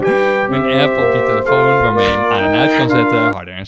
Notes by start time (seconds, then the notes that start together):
0.00 G3 G4 B4 G5
0.47 C4 E5
0.54 C5
0.97 A#3
1.45 A3 F4 F5
1.92 A#3 A#4 D5
2.38 D#4 G5
2.86 D4 F4 F5